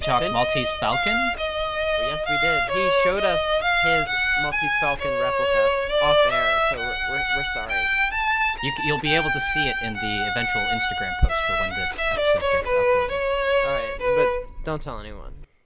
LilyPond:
\new Staff \with { instrumentName = "violin" } { \time 4/4 \tempo 4 = 133 dis''2 f''4 dis''4~ | dis''4 f''4 cis''4 dis''4 | f''4 fis''4 gis''4 cis''4~ | cis''4 d''4 e''4 fis''4~ |
fis''4 g''4 a''4 ais''8 a''8 | g''2 fis''2~ | fis''4 e''4 fis''8 e''8 d''8 cis''8 | b'4 cis''2 b'4 | }